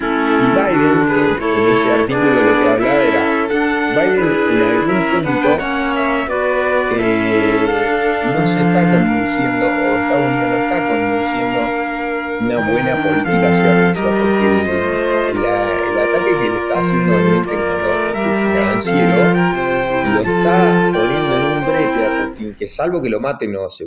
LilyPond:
<<
  \new Staff \with { instrumentName = "trumpet" } { \time 4/4 \tempo 4 = 86 a'4. b'8 cis''4 d''4 | e''4 fis''4 b'4 e''8 fis''16 g''16 | fis''8 e''8 d''4 e''4 f''4~ | f''1~ |
f''2 g''4 f''4 | dis''2 d''2 | c''4 d''4 e''4 f''8. g''16~ | g''4 a''4 g''2 | }
  \new Staff \with { instrumentName = "violin" } { \time 4/4 e'4 fis'8 gis'8 a'4 gis'4 | a'2 gis'4 ais'8 b'8 | cis''4 b'4 a'2~ | a'4 ais'2.~ |
ais'2. a'4 | ais'4 c''4 ais'2~ | ais'8 a'8 ais'2 a'8. ais'16 | c''8. ais'16 a'4 d''4 c''8 ais'8 | }
  \new Staff \with { instrumentName = "clarinet" } { \time 4/4 cis'4 d'4 e'4 d'4 | e'4 d'4 e'4. d'8 | cis'4 fis'4 e'4 d'4~ | d'1~ |
d'2 dis'8 d'8 c'4 | g'4 f'2.~ | f'2 g'4 c'8 f'8~ | f'8 e'8 f'2 e'4 | }
  \new Staff \with { instrumentName = "cello" } { \time 4/4 a4 d4 a4 b4 | cis'4 d'2 cis'8 b8 | ais4 b4 cis'4 d'4 | f4 ais2.~ |
ais2 dis4 f4 | g4 a4 ais2 | f4 ais8 a8 g4 f4 | c4 f4 ais4 c'4 | }
>>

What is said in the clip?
Y Biden, en, ese artículo lo que hablaba era, Biden en algún punto eh, no se está conduciendo, o Estados Unidos no está conduciendo una buena política hacia Rusia, porque el, ataque que le está haciendo a nivel tecnológico y financiero lo está poniendo en un brete a Putin, que salvo que lo maten o se